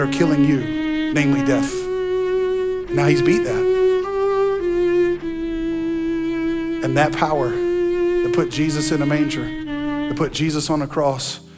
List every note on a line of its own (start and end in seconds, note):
0.00 0.58 C#4
0.60 1.15 D#4
1.15 1.69 C#4
1.69 2.84 F#4
2.88 3.46 F4
3.46 4.03 F#4
4.03 4.59 G4
4.59 5.17 F4
5.22 7.34 E4
7.34 8.50 F4
8.52 9.66 D#4
9.66 10.23 D4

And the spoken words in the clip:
are killing you, namely death. And now he's beat that. And that power that put Jesus in a manger, that put Jesus on a cross,